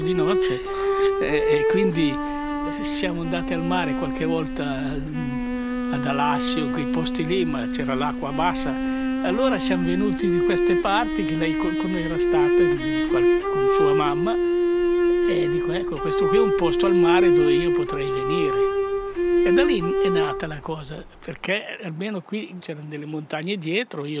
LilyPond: \new Staff \with { instrumentName = "viola" } { \time 4/4 \tempo 4 = 94 fis'4 g'4 a'4 d'4~ | d'4 c'2. | b1~ | b4 c'2. |
f'4 dis'2 f'4 | dis'8 f'8 g'4 f'2~ | f'4 g'4 f'2 | g'2 f'4 g'4 | }